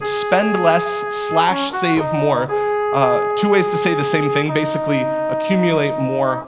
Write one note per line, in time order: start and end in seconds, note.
0.00 1.49 G#4
1.49 1.72 C#4
1.72 1.97 F#4
1.99 2.48 D#4
2.48 4.46 G#4
4.46 6.45 D#4